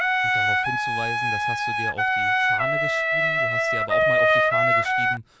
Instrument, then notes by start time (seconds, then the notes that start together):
trumpet
0.00 F#5
0.64 G#5
1.96 F#5
2.59 E5
3.89 D#5
4.51 E5
4.84 F#5